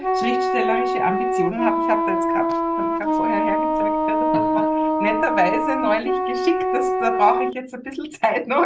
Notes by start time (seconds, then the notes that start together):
0.00 F#4
1.53 E4
3.00 D#4
6.01 F#4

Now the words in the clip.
schriftstellerische Ambitionen habe. Ich habe da jetzt gerade, ich habe vorher hergezeigt, das hat man netterweise neulich geschickt. Das, da brauche ich jetzt ein bisschen Zeit noch.